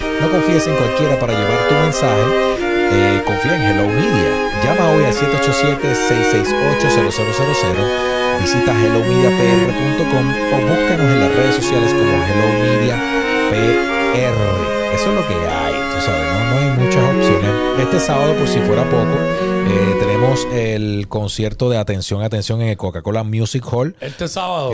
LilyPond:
<<
  \new Staff \with { instrumentName = "violin" } { \time 4/4 \tempo 4 = 93 dis''2 f''4 dis''4 | f''4 g''4 gis''2 | f''4 fis''4 gis''4 ais''4 | gis''2 ais''4 gis''4~ |
gis''8 fis''8 f''8 fis''8 gis''2 | fis''4 f''4 dis''2 | f''2 cis''4 dis''4~ | dis''4 cis''4. b'4. | }
  \new Staff \with { instrumentName = "violin" } { \time 4/4 ais'4 c''4 d''4 c''4 | ais'2 gis'4 c''4 | cis''4 ais'4 b'4 cis''4 | dis''4 cis''2. |
c''4 gis'4 cis''4 c''4 | ais'4 gis'8 ais'8 c''2 | cis''2 ais'8 gis'8 fis'4 | gis'2 fis'2 | }
  \new Staff \with { instrumentName = "viola" } { \time 4/4 g'2 gis'4 g'4 | f'4 dis'2 gis'4~ | gis'4 fis'4. f'8 fis'4~ | fis'4 f'4 fis'8 f'8 dis'8 cis'8 |
dis'4 cis'8 dis'8 f'4 dis'4 | cis'8 dis'8 f'8 g'8 gis'2~ | gis'2 fis'8 e'8 dis'8 cis'8 | b2 ais4 dis'4 | }
  \new Staff \with { instrumentName = "cello" } { \time 4/4 dis'4 c'4 b4 c'4 | d'4 dis'4 c'4 gis4 | cis'4 dis'4 gis4 ais4 | b4 cis'4 fis4 gis4~ |
gis4 cis'4 cis4 gis4 | ais8 c'8 cis'4 gis2 | cis'2 fis4 b8 ais8 | gis8 fis8 e4 fis4 b,4 | }
>>